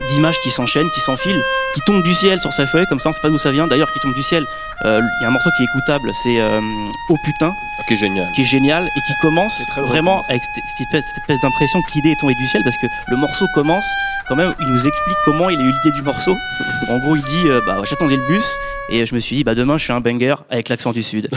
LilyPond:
\new Staff \with { instrumentName = "oboe" } { \time 4/4 \tempo 4 = 101 c''4 dis''4 c''4 dis''4 | f''4 dis''2. | f''2 ais''2 | gis''1~ |
gis''2. a''4 | gis''2 fis''4 g''4 | fis''8 e''8 d''4 e''4 fis''4~ | fis''4 d''4 cis''2 | }